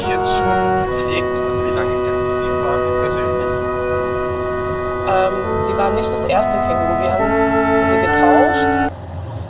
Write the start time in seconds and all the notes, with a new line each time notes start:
0.00 G#3 F#4 A#4 F#5
0.43 F#3
0.86 B3 B4 D#5
5.42 A3
6.29 G#3 B3 E5
7.17 A3 C#4 A4
8.04 D3 D4 F#5
8.50 C#4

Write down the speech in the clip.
jetzt schon gepflegt? Also wie lange kennst du sie quasi persönlich? Ähm, sie war nicht das erste Känguru. Wir haben sie getauscht.